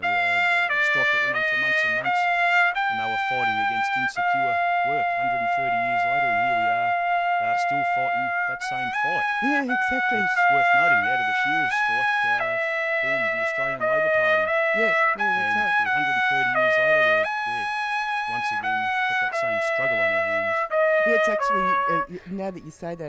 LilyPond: \new Staff \with { instrumentName = "trumpet" } { \time 4/4 \tempo 4 = 87 f''4 d''4 dis''4 f''4 | g''2 f''2~ | f''1~ | f''8 fis''8 gis''4 fis''4 f''4 |
fis''4 gis''4 e''2 | dis''4 e''4 gis''4 fis''4 | dis''4 gis''2 fis''4 | e''2 dis''4 cis''4 | }